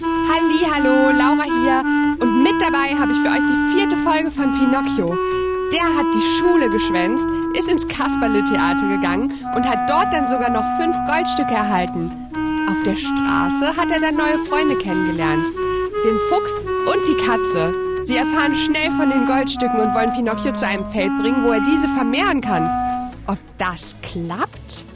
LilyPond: \new Staff \with { instrumentName = "clarinet" } { \time 4/4 \tempo 4 = 83 e'4 d'4 e'8 d'8 e'4 | d'2 cis'4 fis'4 | e'2. cis'4~ | cis'4 b2.~ |
b4 dis'4 cis'4 dis'8 e'8 | fis'8 dis'8 e'8 fis'8 gis'4 fis'4~ | fis'4 dis'4 cis'4 b4 | gis4 cis'2 b4 | }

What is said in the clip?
Halli, hallo, Laura hier. Und mit dabei habe ich für euch die vierte Folge von Pinocchio. Der hat die Schule geschwänzt, ist ins Kasperle-Theater gegangen und hat dort dann sogar noch fünf Goldstücke erhalten. Auf der Straße hat er dann neue Freunde kennengelernt. Den Fuchs und die Katze. Sie erfahren schnell von den Goldstücken und wollen Pinocchio zu einem Feld bringen, wo er diese vermehren kann. Ob das klappt?